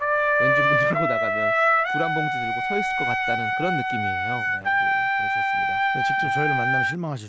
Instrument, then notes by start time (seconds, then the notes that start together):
trumpet
0.00 D5
0.94 E5
1.85 F#5
4.64 G5